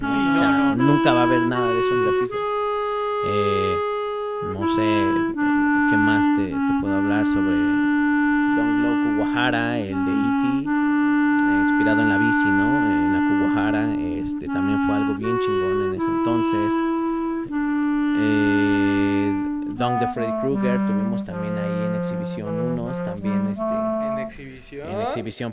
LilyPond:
\new Staff \with { instrumentName = "clarinet" } { \time 4/4 \tempo 4 = 79 cis'4 e'4 fis'4 gis'4~ | gis'2 e'4 d'4~ | d'8 cis'8 d'2.~ | d'4 cis'4 d'2~ |
d'2. cis'4 | fis'4 e'2 d'4~ | d'2 b8 a8 g4 | f4. e8 f8 g8 a4 | }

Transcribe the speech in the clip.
¿no? Sí, o no, sea, no, no. nunca va a haber nada de eso en repisas. Eh, no sé, eh, ¿qué más te, te puedo hablar sobre Don Glow Kuwahara, el de E.T., eh, inspirado en la bici, ¿no? En la Kuwahara, este, también fue algo bien chingón en ese entonces. Eh, Dong de Freddy Krueger, tuvimos también ahí en exhibición unos, también este... En exhibición. En exhibición